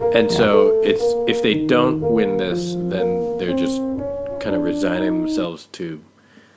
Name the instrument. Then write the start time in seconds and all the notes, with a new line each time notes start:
tuba
0.00 A#3
0.50 A3
0.98 A#3
1.50 D#3
2.01 A#3
2.49 F3
2.97 A#3
3.47 C4
3.97 C#4
4.48 D4
4.94 D#4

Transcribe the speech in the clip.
And so it's if they don't win this, then they're just kind of resigning themselves to